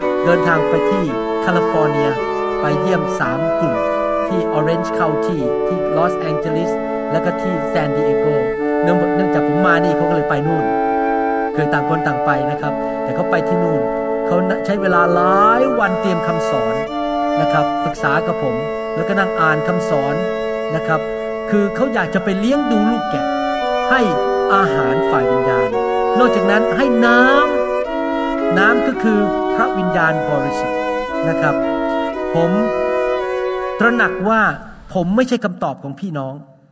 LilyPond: <<
  \new Staff \with { instrumentName = "flute" } { \time 4/4 \tempo 4 = 56 b'4 cis''4 d''4 e''8 d''8 | cis''4 d''4 e''2 | fis''4.~ fis''16 g''4 fis''4 e''16~ | e''4.~ e''16 d''4 e''4 f''16~ |
f''8. e''2.~ e''16~ | e''4 fis''2 e''4 | fis''8 e''8 d''4 e''4 fis''4~ | fis''4 e''4 dis''4 cis''4 | }
  \new Staff \with { instrumentName = "violin" } { \time 4/4 fis'8 gis'8 a'2 b'4 | a'1~ | a'1~ | a'2~ a'8. cis''4 d''16~ |
d''8. cis''2.~ cis''16~ | cis''4 d''2 ais'8 b'8 | cis''4 b'4 ais'8 gis'8 fis'4 | b'4. ais'8 b'2 | }
  \new Staff \with { instrumentName = "horn" } { \time 4/4 d'4 e'4 fis'4 e'4~ | e'4 fis'4 cis'2 | d'4.~ d'16 e'4 d'4 cis'16~ | cis'4.~ cis'16 fis'4 a'4~ a'16~ |
a'1~ | a'2~ a'8 g'4. | fis'2 e'4 dis'4~ | dis'4 e'4 fis'2 | }
  \new Staff \with { instrumentName = "bassoon" } { \time 4/4 b4 a4 gis8 fis8 gis4 | a4 d4 a2 | d'4.~ d'16 cis'4 d'4 a16~ | a4.~ a16 d4 a4 d'16~ |
d'8. a2.~ a16~ | a4 d'8 cis'8 b4 cis'8 b8 | ais4 b4 cis'4 dis'4 | gis4 cis'4 dis'8 e'8 fis'4 | }
>>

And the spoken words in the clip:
เดินทางไปที่แคลิฟอร์เนียไปเยี่ยมสามกลุ่ม ที่ Orange County ที่ลอสแองเจลิส แล้วก็ที่แซนดิเอโกเนื่องจากผมมานี่เขาก็เลยไปนู่นคือต่างคนต่างไปนะครับ แต่เขาไปที่นู่นเขาใช้เวลาหลายวันเตรียมคำสอนนะครับปรึกษากับผมแล้วก็นั่งอ่านคำสอนนะครับคือเขาอยากจะไปเลี้ยงดูลูกแกะให้อาหารฝ่ายวิญญาณนอกจากนั้นให้น้ำน้ำก็คือพระวิญญาณบริสุทธิ์นะครับผมตระหนักว่าผมไม่ใช่คำตอบของพี่น้อง